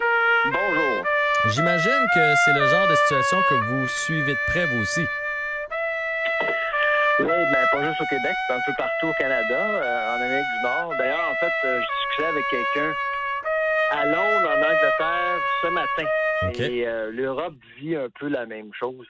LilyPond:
\new Staff \with { instrumentName = "trumpet" } { \time 4/4 \tempo 4 = 116 ais'4 c''4 d''4 e''4 | f''4 d''4 cis''4 d''4~ | d''2. e''4~ | e''4 d''4 e''4 fis''4~ |
fis''4 e''2 fis''4~ | fis''4 e''2 cis''4~ | cis''2 dis''4 e''4 | dis''4 cis''2 dis''4 | }